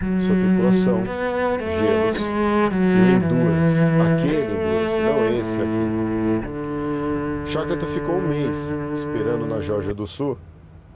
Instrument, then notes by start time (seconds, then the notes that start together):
cello
0.00 F#3
1.06 B3
1.59 A3
2.17 G#3
2.71 F#3
3.20 E3
4.31 A3
5.35 A2
6.42 D3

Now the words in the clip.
sua tripulação, gelos e o Endurance. Aquele Endurance, não esse aqui. Shackleton ficou um mês esperando na Geórgia do Sul